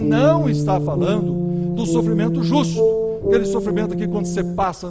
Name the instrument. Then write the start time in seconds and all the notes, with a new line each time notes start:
tuba
0.00 D3
0.95 F3
1.84 E3
2.75 A3
3.24 G3
3.66 F3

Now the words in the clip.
não está falando do sofrimento justo. Aquele sofrimento aqui, quando você passa